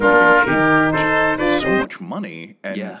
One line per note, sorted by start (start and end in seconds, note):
0.00 0.45 A#3
0.00 0.47 D4
0.00 0.46 F4
0.00 0.91 A#4
0.46 0.92 D#3
0.46 1.39 D#4
0.46 0.92 G4
0.91 1.38 D#4
0.91 1.37 A4
0.91 1.37 C5
1.37 1.61 D4
1.37 1.62 F4
1.37 1.60 B4
1.37 1.59 D5
1.59 1.85 C4
1.59 1.85 G4
1.59 1.85 C5
1.59 1.82 D#5